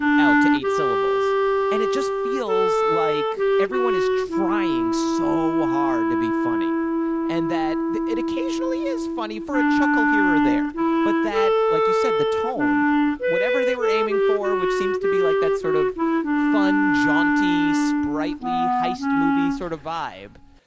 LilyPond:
\new Staff \with { instrumentName = "clarinet" } { \time 4/4 \tempo 4 = 98 d'4 g'2. | a'4. g'8 fis'4 e'4~ | e'1~ | e'2.~ e'8 d'8~ |
d'4. e'4 a'4.~ | a'8 d'4 b'4 a'8 g'8 fis'8~ | fis'8 g'4 fis'8 e'8 d'4.~ | d'2 b4 cis'4 | }